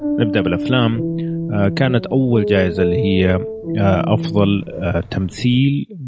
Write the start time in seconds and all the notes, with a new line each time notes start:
0.00 D4
0.95 E3
1.83 F#3
2.29 G#3
2.75 A3
3.63 E3